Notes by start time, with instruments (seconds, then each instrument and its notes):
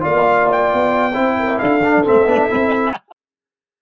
0.00 tuba A#3, trombone F4, horn D5, trumpet F5
0.51 trumpet G5
0.73 tuba B3
1.12 tuba C4, trombone E4, horn C5
1.39 horn A#4
1.58 tuba D4, horn A4, trumpet F5
1.84 trombone D4
2.04 tuba A3, trombone C4, trumpet E5
2.25 tuba B3, trombone D4
2.49 tuba C4, trombone E4